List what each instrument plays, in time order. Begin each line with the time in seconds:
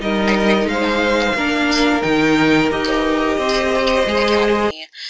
0.00 cello G3, viola D#4, violin A#4 D#5
0.65 cello G#3, violin C5 F5
1.34 cello A#3, viola D4, violin A#4
2.02 cello D#3, viola D#4, violin G5
2.70 cello D#4, viola G4, violin D#5
3.37 cello C4, violin C5
4.06 cello G#3, viola G#4